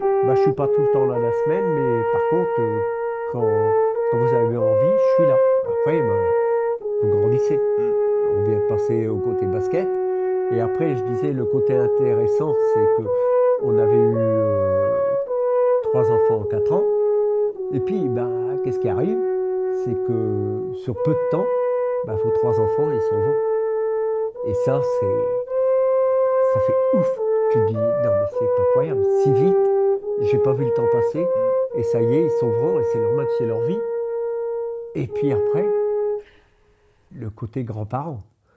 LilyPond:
\new Staff \with { instrumentName = "horn" } { \time 4/4 \tempo 4 = 53 g'8 gis'8 ais'2 a'8 ais'8 | c''4 ais'4 gis'2 | fis'2 gis'4 a'8 b'8 | gis'8 cis''4 b'8 a'8 gis'4 fis'8~ |
fis'2~ fis'8 b'4 a'8~ | a'4. b'4 c''4. | a'8 d''8 b'8 g'4 gis'8 ais'8 c''8 | ais'2. gis'4 | }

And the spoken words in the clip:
bah, je suis pas tout le temps là la semaine, mais par contre, euh, quand, quand vous avez envie, je suis là. Après, ben, vous grandissez. On vient de passer au côté basket. Et après, je disais, le côté intéressant, c'est que on avait eu euh, trois enfants en quatre ans. Et puis, ben, qu'est-ce qui arrive? C'est que sur peu de temps, ben, vos trois enfants, ils s'en vont. Et ça, c'est. Ça fait ouf. Tu dis, non, mais c'est pas croyable. Si vite, j'ai pas vu le temps passer. Et ça y est, ils s'en vont et c'est normal, c'est leur vie. Et puis après, le côté grand-parent.